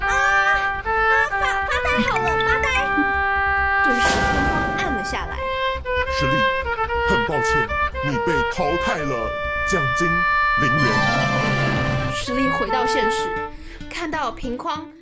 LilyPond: \new Staff \with { instrumentName = "oboe" } { \time 4/4 \tempo 4 = 142 g'2 a'4 g'4 | b'4 a'4. g'4.~ | g'1~ | g'8. c''4 b'8 c''4. ais'16 |
a'16 ais'4 a'4 d''8 c''8 ais'8.~ | ais'16 c''4 d''2~ d''8.~ | d''1~ | d''4 cis''4 a'2 | }